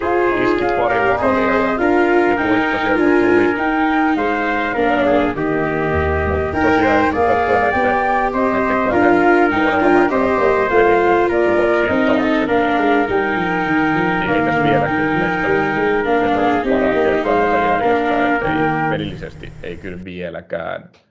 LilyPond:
<<
  \new Staff \with { instrumentName = "flute" } { \time 4/4 \tempo 4 = 101 c''4 f''4 dis''4 f''4 | g''4 gis''4 g''4 f''4~ | f''4 dis''2 g''4 | f''4 g''4 dis''4 f''4 |
g''4 dis''4 f''4 d''4 | dis''4 f''4 g''2 | f''4 g''2 f''4 | dis''4 f''2 g''4 | }
  \new Staff \with { instrumentName = "trumpet" } { \time 4/4 gis'4. ais'8 c''4 ais'4~ | ais'2. c''4 | ais'8 gis'8 g'2 ais'8 c''8 | d''2 c''4 ais'4~ |
ais'4 c''2 ais'4~ | ais'8 a'8 ais'2.~ | ais'2.~ ais'8 gis'8 | g'4 c''4 ais'2 | }
  \new Staff \with { instrumentName = "viola" } { \time 4/4 f'4. g'8 gis'4 f'4 | dis'4 f'4 dis'2 | d'4 ais2 ais'4 | gis'4 g'2 f'4 |
dis'8 f'8 g'4 f'2 | dis'4 d'4 dis'2 | ais4 dis'2 d'4 | dis'2 d'4 ais4 | }
  \new Staff \with { instrumentName = "tuba" } { \time 4/4 f'8 dis'8 cis'4 c'4 d'4 | dis'4 d'4 dis'4 gis4 | ais4 dis4 dis,4 dis'4 | ais4 b4 c'4 d'4 |
dis'8 d'8 c'8 ais8 a4 ais4 | c'4 ais8 gis8 g8 f8 dis8 f8 | dis8 d8 dis8 f8 g8 gis8 ais4 | c'8 ais8 gis4 ais4 dis4 | }
>>